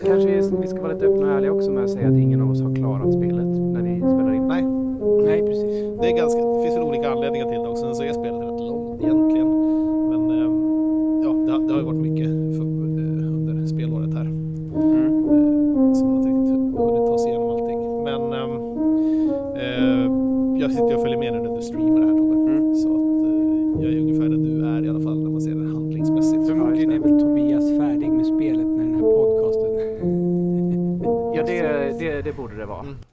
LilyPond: \new Staff \with { instrumentName = "tuba" } { \time 4/4 \tempo 4 = 60 g8 fis8 g4 c4 f4 | c'4 gis4 ais2~ | ais4 dis'2~ dis'8. dis16~ | dis2~ dis8. dis'8 d'8 c'16~ |
c'8. ais2 dis'8 cis'8 c'16~ | c'8. ais4 dis'2 dis16~ | dis2 dis'4 d'4 | dis'4 a4 f4 ais4 | }